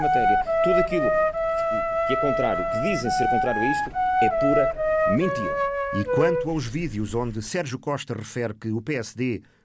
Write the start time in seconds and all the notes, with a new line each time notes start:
0.00 F#5
0.45 E5
0.89 D#5
1.32 E5
3.03 F#5
3.44 G#5
3.92 F#5
4.30 E5
4.75 D#5
5.19 C#5
6.05 B4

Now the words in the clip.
matéria. Tudo aquilo que é contrário, que dizem ser contrário a isto, é pura mentira. E quanto aos vídeos onde Sérgio Costa refere que o PSD